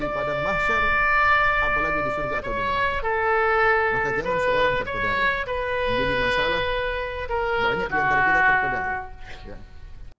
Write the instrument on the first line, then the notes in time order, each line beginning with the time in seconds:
oboe
0.00 D5
2.42 C#5
3.02 A4
4.24 B4
4.85 C#5
5.46 B4
7.28 A#4
7.90 F#4